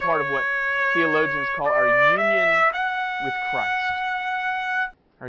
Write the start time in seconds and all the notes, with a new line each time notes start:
0.00 C#5
1.64 D5
2.17 E5
2.73 F#5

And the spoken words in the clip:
part of what theologians call our union with Christ. Our